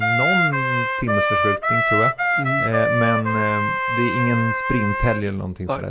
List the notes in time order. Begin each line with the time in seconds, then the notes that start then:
0.00 F5
0.52 C5
1.06 D5
1.62 E5
2.17 F5
2.44 E5
2.72 D5
3.24 C5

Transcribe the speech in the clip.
någon timmes förskjutning tror jag. Mm. Eh, men eh, det är ingen sprinthelg eller någonting sådär.